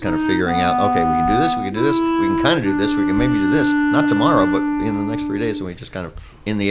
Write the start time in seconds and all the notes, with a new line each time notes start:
0.00 D#4
0.42 B3
1.72 E4
2.61 D4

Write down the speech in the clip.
kind of figuring out, okay, we can do this, we can do this, we can kind of do this, we can maybe do this, not tomorrow, but in the next three days, and we just kind of in the